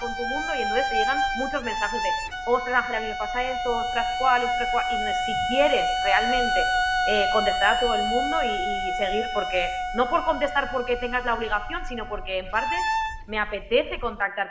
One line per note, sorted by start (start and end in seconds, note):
0.00 1.63 G5
1.63 2.29 A5
2.31 12.53 F#5
12.55 13.21 A5